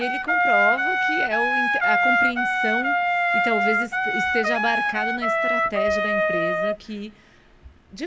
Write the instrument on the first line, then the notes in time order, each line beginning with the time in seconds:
trumpet
0.00 F#5
0.27 F5
0.77 F#5
1.30 G#5
1.80 F5
2.35 F#5
2.83 F5
3.91 F#5
4.43 D#5
4.54 G#5
4.94 F#5
5.21 E5
5.74 D#5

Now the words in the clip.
ele comprova que é o, a compreensão e talvez esteja abarcado na estratégia da empresa que de